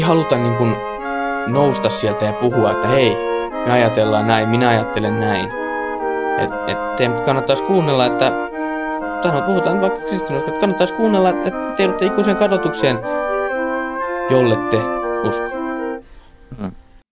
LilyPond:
<<
  \new Staff \with { instrumentName = "clarinet" } { \time 4/4 \tempo 4 = 120 dis''2 f''4 dis''4~ | dis''4 f''4 cis''4 dis''4 | f''2 g''4 gis''4 | g''4 f''2 dis''4 |
f''4 g''4 f''2 | g''1 | fis''2 g''2 | a''2 g''2 | }
  \new Staff \with { instrumentName = "flute" } { \time 4/4 c''2 cis''2~ | cis''4 c''4 ais'4 gis'4~ | gis'2 ais'4 gis'4 | g'4 c''4 ais'2~ |
ais'2 c''4 ais'4~ | ais'2. dis''4~ | dis''4 d''8 c''8 d''4 c''4~ | c''4 d''2 c''8 ais'8 | }
  \new Staff \with { instrumentName = "saxophone" } { \time 4/4 gis'2. ais'4 | gis'4 f'2 dis'4 | cis'2. dis'4~ | dis'2 d'4 g'4 |
f'4 dis'2 d'4 | dis'2~ dis'8 f'8 dis'8 d'8 | c'4 f'8 e'8 d'8 g'8 e'4 | f'2. e'4 | }
  \new Staff \with { instrumentName = "bassoon" } { \time 4/4 gis2 cis'4 g4 | gis4 a4 ais4 c'4 | cis'4 b4 ais4 b4 | ais4 gis4 ais4 dis'4 |
d'4 dis'4 gis4 ais4 | dis2 dis'8 d'8 c'8 ais8 | a2 b4 c'4 | f'8 e'8 d'8 c'8 ais4 c'4 | }
>>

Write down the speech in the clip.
haluta niin kuin nousta sieltä ja puhua, että hei, me ajatellaan näin, minä ajattelen näin. Et, et kannattaisi kuunnella, että sanot, puhutaan vaikka kristinusko, että kannattaisi kuunnella, että te joudutte ikuiseen kadotukseen, jolle te usko. Mm.